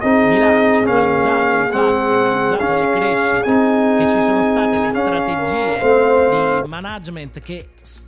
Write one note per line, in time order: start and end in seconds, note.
0.00 0.88 C4
0.00 0.84 D#4
0.00 5.37 G#4
0.00 0.86 D#5
0.84 1.73 A#3
0.84 1.69 C#4
0.84 1.71 F5
1.71 2.59 G#3
1.71 2.57 C4
1.71 2.57 F#5
2.59 3.45 C#4
2.59 3.43 F5
3.43 4.94 C4
3.43 4.93 D#4
3.43 4.93 G#5
4.93 5.78 C#4
4.93 5.79 C#4
4.93 6.65 F5
5.38 5.79 A#4
5.79 6.66 A3
5.79 6.65 C4
5.79 6.65 C5